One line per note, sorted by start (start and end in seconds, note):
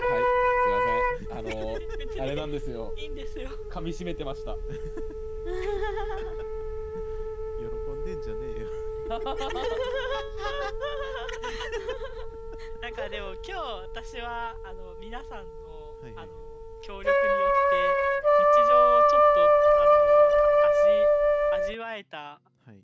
0.00 1.16 B4
1.16 17.04 A4
17.04 18.22 C#5
18.22 21.74 D5